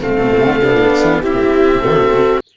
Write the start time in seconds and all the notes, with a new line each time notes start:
0.00 A3 C4 A4 F5
0.62 B3 D4
1.21 C4 E4 G4 E5
1.80 F#4 A4